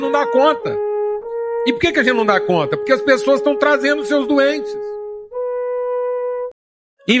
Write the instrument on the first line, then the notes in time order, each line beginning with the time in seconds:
horn
0.01 A#4
0.60 G#4
1.22 A#4
1.85 G#4
5.31 B4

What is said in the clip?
não dá conta. E por que, que a gente não dá conta? Porque as pessoas estão trazendo seus doentes. Em